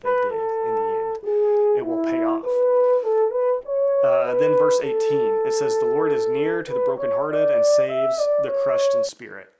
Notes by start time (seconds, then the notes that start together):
0.03 B4
0.31 A4
1.23 G#4
1.81 E4
2.43 B4
3.03 A4
3.30 B4
3.65 C#5
4.25 B4
4.83 A4
6.67 B4
6.97 C#5
7.30 D5
7.88 E5
8.18 D5
8.47 C#5